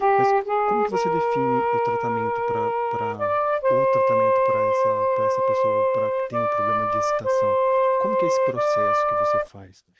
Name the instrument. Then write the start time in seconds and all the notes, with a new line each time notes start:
saxophone
0.00 G4
0.44 G#4
0.90 A#4
3.17 D5
3.61 C5
6.31 D5
7.23 C5
8.54 D5